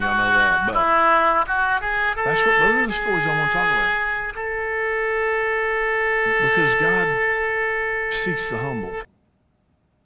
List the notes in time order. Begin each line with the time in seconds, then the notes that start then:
0.00 F#4
0.73 E4
1.47 F#4
1.80 G#4
2.16 A4
2.88 G#4
4.35 A4